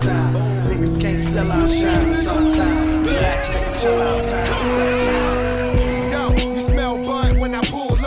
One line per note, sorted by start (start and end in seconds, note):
0.00 0.75 B2
0.75 1.52 E3
1.52 2.29 E4
2.30 3.07 D#4
3.07 3.79 C#4
3.79 4.56 A#3
4.60 7.66 B3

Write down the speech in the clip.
time. Niggas can't still outshine, it's our time. Relax, nigga, chill out time, it's that time. Yo, you smell bud when I pull